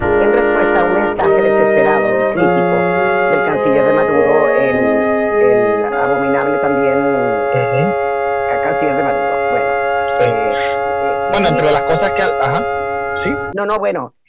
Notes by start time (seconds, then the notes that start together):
0.00 G#3 D4 F4 A#4
1.16 G3 D#4 A#4 D#5
2.08 C5
2.33 F3 G#4 C#5 F5
2.95 F#3
3.50 G#3 C5 D#5
4.10 A#3 C#5
4.69 C4 D#5
5.30 G#3
5.88 C#4 C#5 F5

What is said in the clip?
en respuesta a un mensaje desesperado y crítico del canciller de Maduro, el, abominable también canciller de Maduro. Bueno. Eh, eh, bueno, entre las cosas que... Ajá, sí. No, no, bueno.